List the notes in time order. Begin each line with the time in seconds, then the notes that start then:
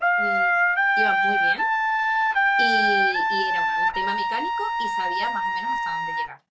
0.00 F5
0.76 G5
1.58 A5
2.35 G5
3.13 A5
3.93 A#5